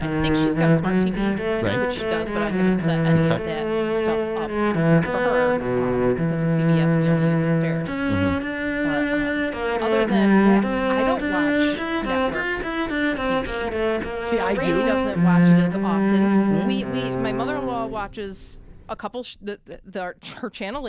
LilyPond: \new Staff \with { instrumentName = "cello" } { \time 4/4 \tempo 4 = 107 dis4 e8 fis8 g8 a8 b8 a8 | gis8 fis8 e4 a2 | gis8 e8 b4 b,4 e4~ | e2 cis'4 d'4~ |
d'4 ais8 a8 g4 c'4 | d'4 e'8 c'8 f'8 e'8 d'8 c'8 | ais8 a8 ais4 c'4 f4 | g2 c2 | }